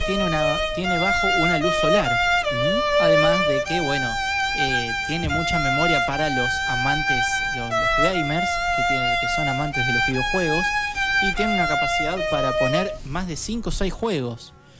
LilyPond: \new Staff \with { instrumentName = "violin" } { \time 4/4 \tempo 4 = 148 dis''2 f''2 | dis''4 f''4 d''2~ | d''4 g''2.~ | g''4 f''2 g''4~ |
g''2. e''4 | f''1 | g''4 gis''2 g''4 | f''2 dis''2 | }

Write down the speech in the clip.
tiene, una, tiene bajo una luz solar. Además de que, bueno, eh, tiene mucha memoria para los amantes, los, los gamers, que, tienen, que son amantes de los videojuegos, y tiene una capacidad para poner más de 5 o 6 juegos.